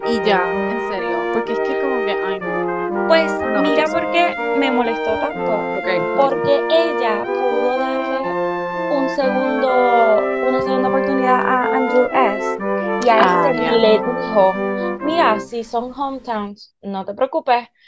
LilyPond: <<
  \new Staff \with { instrumentName = "trumpet" } { \time 4/4 \tempo 4 = 124 dis''2 d''4 dis''4~ | dis''4 d''8 c''8 ais'4 dis''4 | f''2 g''4 f''4~ | f''4 d''2 g''4~ |
g''4 a''2 g''4 | f''4 e''4 d''2 | f''4 e''4 d''4 e''4~ | e''4 d''2 c''4 | }
  \new Staff \with { instrumentName = "saxophone" } { \time 4/4 ais'1~ | ais'4 gis'4 g'2 | c''4 ais'2 a'4 | c''4 ais'2 g'4 |
c''2. b'8 c''16 cis''16 | d''4. c''4. b'4 | a'4 g'8 a'8 b'8 a'8 g'4 | a'2 g'8 f'8 e'4 | }
  \new Staff \with { instrumentName = "horn" } { \time 4/4 g'2 f'4 g'4~ | g'4 f'4. dis'4.~ | dis'4 d'4 dis'8 d'8 c'4 | f'2.~ f'8 d'8 |
e'4 f'4 e'4 d'4 | g'1 | c'8 d'8 e'8 fis'8 g'8 f'8 e'8 d'8 | c'2 b4 g4 | }
  \new Staff \with { instrumentName = "bassoon" } { \time 4/4 dis8 f8 g8 gis8 ais4 dis4~ | dis4 f4 g4 c'8 ais8 | gis4 ais4 dis4 f4 | a4 ais2 b4 |
c'4 f2 g8 a8 | b4 c'4 g2 | a8 b8 c'4 g4 c'8 b8 | a8 g8 f4 g4 c4 | }
>>